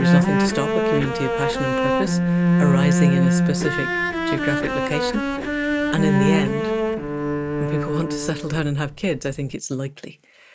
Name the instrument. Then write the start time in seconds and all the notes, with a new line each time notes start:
cello
0.00 F3
0.23 G3
0.50 A3
1.04 A#3
1.54 C4
2.05 F3
3.64 F4
4.13 E4
4.38 D4
4.66 C4
4.91 B3
5.14 C#4
5.45 D4
5.95 G3
6.45 A3
6.97 D3